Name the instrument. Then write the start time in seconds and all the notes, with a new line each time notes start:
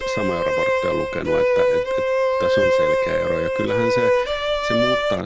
violin
0.00 C5
1.24 B4
1.85 C5
3.67 B4
4.26 D5